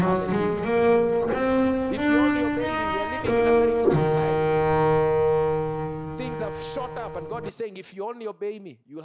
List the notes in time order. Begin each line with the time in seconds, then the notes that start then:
0.00 F#3
0.31 G#3
0.64 A#3
1.33 C4
1.97 D4
2.60 D#4
3.27 A#3
3.92 D#3